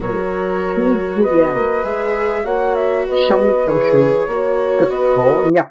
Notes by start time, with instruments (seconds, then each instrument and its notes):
0.00 bassoon F#3, viola F#4, horn A#4, flute C#5
1.20 bassoon B3, horn B4, flute D#5
1.53 bassoon A#3
1.83 bassoon G#3, viola G#4, flute E5
2.43 bassoon A#3, viola F#4, horn C#5, flute F#5
2.74 flute E5
3.06 bassoon B3, horn B4, flute D#5
3.67 bassoon E3, viola G#4, flute C#5
4.27 bassoon A#3, viola F#4, horn C#5
4.89 bassoon B3, horn B4, flute D#5
5.20 horn A#4